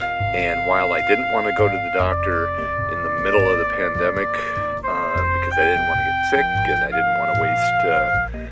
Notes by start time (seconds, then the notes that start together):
0.00 F5
2.09 D5
4.83 C5
5.50 G5
6.91 F5